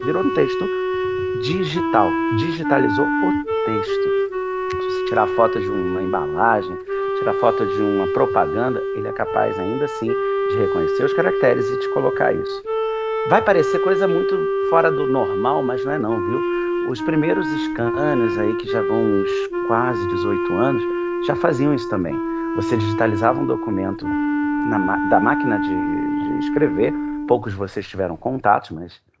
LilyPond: \new Staff \with { instrumentName = "clarinet" } { \time 4/4 \tempo 4 = 70 fis'2 e'4 d'4 | a'8 g'8 fis'2. | g'2~ g'8. a'4 g'16~ | g'2~ g'8. a'4 g'16~ |
g'2~ g'8. f'4 dis'16~ | dis'8. f'4 g'4 f'4~ f'16~ | f'4.~ f'16 e'2~ e'16 | d'1 | }